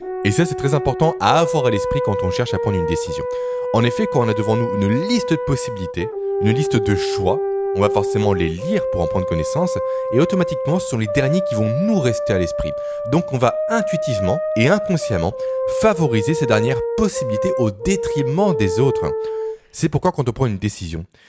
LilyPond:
\new Staff \with { instrumentName = "horn" } { \time 4/4 \tempo 4 = 98 fis'2 b'2 | ais'4 b'2.~ | b'4.~ b'16 a'16 g'2~ | g'2 c''2~ |
c''2 d''2~ | d''2 dis''2~ | dis''8 d''8 c''4 ais'2 | c''4 ais'4 a'2 | }